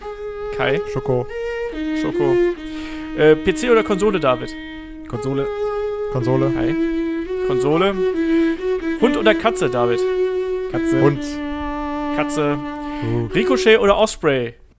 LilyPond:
\new Staff \with { instrumentName = "viola" } { \time 4/4 \tempo 4 = 140 gis'2. ais'4 | dis'4 f'4 dis'2~ | dis'1 | gis'2~ gis'8 e'4.~ |
e'4 fis'4 g'8 fis'8 e'4 | fis'8 e'8 d'8 e'8 fis'2~ | fis'4 e'4 d'2~ | d'2. fis'4 | }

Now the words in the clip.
Kai, Schoko, Schoko. Äh, PC oder Konsole, David? Konsole. Konsole, Kai. Konsole. Hund oder Katze, David? Katze. und Katze. Buh. Ricochet oder Osprey,